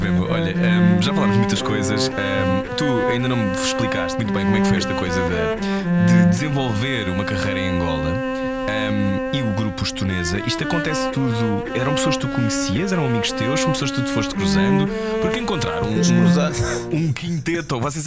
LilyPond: \new Staff \with { instrumentName = "cello" } { \time 4/4 \tempo 4 = 113 f8 e8 f4 g4 c4 | c'4 b4 c'2 | g4 c'8 b8 a8 g8 f4 | c'1~ |
c'2. f'8 e'8 | d'8 c'8 ais4 c'4 cis'4 | ais4 c'4 cis'4 g4 | a4 ais4 f4 ais,4 | }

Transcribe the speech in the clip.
Bembo, olha, ehm, já falámos muitas coisas. ehm, tu ainda não me explicaste muito bem como é que foi esta coisa de, de desenvolver uma carreira em Angola ehm, e o grupo Estonesa. Isto acontece tudo. Eram pessoas que tu conhecias, eram amigos teus, são pessoas que tu te foste cruzando. Porque encontrar um, um, um quinteto, vocês